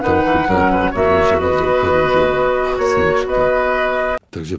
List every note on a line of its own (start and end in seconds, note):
0.00 0.24 D#3
0.00 0.47 D#4
0.00 0.48 B4
0.00 0.92 F#5
0.24 0.47 E3
0.47 0.93 F#3
0.47 0.93 C#4
0.47 0.71 A#4
0.71 0.90 B4
0.90 1.40 A#3
0.90 4.16 F#4
0.90 1.37 C#5
0.90 1.39 E5
1.39 2.78 B3
1.39 2.77 B4
1.39 2.78 D#5
2.77 3.24 A#3
2.77 3.23 C#5
2.77 3.25 C#5
3.26 4.18 B3
3.26 4.18 B4
3.26 4.18 D#5